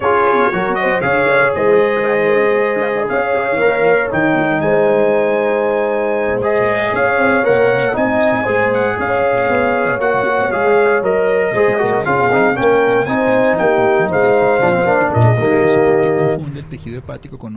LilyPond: <<
  \new Staff \with { instrumentName = "trumpet" } { \time 4/4 \tempo 4 = 117 cis''4. dis''8 f''4 dis''4~ | dis''2 f''2 | g''4 gis''2.~ | gis''8 dis''4 f''4 fis''4 gis''8~ |
gis''4 fis''8 f''2 fis''8~ | fis''8 f''4 dis''2 f''8~ | f''8 g''4 gis''4 g''4 f''8~ | f''4. dis''2~ dis''8 | }
  \new Staff \with { instrumentName = "horn" } { \time 4/4 gis'4 ais'8 c''8 cis''4 c''4~ | c''2 cis''2~ | cis''4 c''2.~ | c''4. cis''2 dis''8~ |
dis''8 c''4 cis''2~ cis''8~ | cis''2~ cis''8 c''8 ais'8 gis'8~ | gis'8 ais'4 c''4 g'4 c''8~ | c''4. ais'16 gis'16 g'2 | }
  \new Staff \with { instrumentName = "trombone" } { \time 4/4 f'4 fis'4 gis'2~ | gis'2. ais'4 | dis'1~ | dis'8 gis'2 ais'4 dis'8~ |
dis'8 gis'2. fis'8~ | fis'8 gis'4 ais'4 gis'8 fis'8 f'8 | dis'8 cis'4 dis'2~ dis'8~ | dis'8 d'16 c'16 d'4 ais2 | }
  \new Staff \with { instrumentName = "tuba" } { \time 4/4 cis'4 fis4 cis4 gis4~ | gis2 cis'4 ais4 | dis4 gis2.~ | gis4. cis'8 c'8 ais4 c'8~ |
c'8 gis4 cis'4 b4 ais8~ | ais8 gis4 fis4 gis4 cis'8 | c'8 ais4 c'4 ais4 gis8~ | gis8 f8 ais8 ais,8 dis2 | }
>>